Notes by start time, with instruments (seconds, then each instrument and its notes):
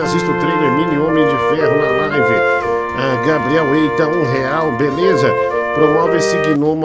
0.00 tuba F3, trombone F4, horn A4, trumpet C5
1.05 tuba A#3, horn A#4, trumpet D5
1.57 tuba A3, trombone G4, trumpet D#5
1.85 tuba G3
2.10 tuba A3, trombone F4, horn C5, trumpet F5
2.61 tuba A#3, horn A#4, trumpet D5
4.98 tuba A3, trumpet C5, horn C5
5.50 tuba A#3, horn A#4, trumpet D5
5.78 tuba A3
6.02 tuba G3, trombone G4, trumpet D#5